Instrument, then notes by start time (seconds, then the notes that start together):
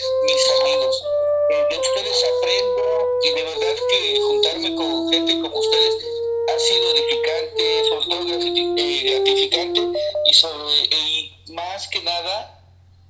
horn
0.00 C5
1.02 D5
1.76 C5
2.01 B4
3.53 A4
3.76 B4
4.00 G#4
4.52 E4
5.50 A4
6.02 A#4
7.52 A4
8.06 F4
9.00 G4
9.51 F4